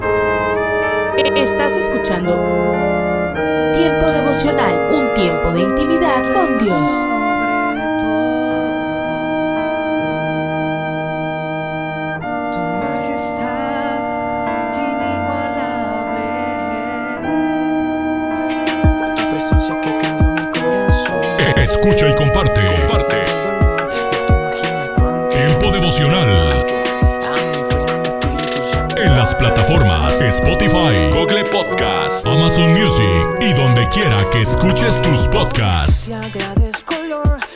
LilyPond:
<<
  \new Staff \with { instrumentName = "trumpet" } { \time 4/4 \tempo 4 = 54 c''8 d''8 dis''4 f''4 g''4 | f''4 dis''4 f''4 g''4~ | g''2. f''4~ | f''2.~ f''8 g''8~ |
g''2~ g''8 gis''4 dis''8~ | dis''8 e''4 fis''4 dis''4.~ | dis''4. e''8 fis''4 dis''4 | e''4 dis''8 cis''4. b'4 | }
  \new Staff \with { instrumentName = "horn" } { \time 4/4 gis'4 ais'4 c''8 d''8 dis''4 | d''4 c''4 ais'2~ | ais'1~ | ais'1~ |
ais'2~ ais'8 b'8 cis''8 dis''8~ | dis''8 cis''2 b'4.~ | b'2 cis''4 b'4~ | b'8 ais'8 b'4. ais'8 fis'4 | }
  \new Staff \with { instrumentName = "trombone" } { \time 4/4 dis'2 gis4 ais'4 | gis'4 g'4 f'4 dis'4~ | dis'2. d'4~ | d'2.~ d'8 dis'8~ |
dis'2.~ dis'8 gis'8~ | gis'4. fis'2~ fis'8~ | fis'1 | e'8 fis'8 gis'4 fis'8. e'16 dis'4 | }
  \new Staff \with { instrumentName = "tuba" } { \time 4/4 gis4 g4 f4 dis4 | ais4 c'4 d'4 dis'4~ | dis'4 dis2 ais4~ | ais2.~ ais8 dis'8~ |
dis'2~ dis'8 b8 ais8 gis8~ | gis8 cis'4 ais4 b4.~ | b2~ b8 ais8 b8 dis'8 | gis8 fis8 e4 fis4 b,4 | }
>>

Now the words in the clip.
Estás escuchando Tiempo devocional, un tiempo de intimidad con Dios. Presencia que cambió mi corazón. Escucha y comparte. Comparte. El dolor, no te imaginas cuánto. Tiempo devocional. A mi friend Espíritu Santo. En las plataformas Spotify, Google Podcast, Amazon Music y donde quiera que escuches tus podcasts. Te agradezco, Lord,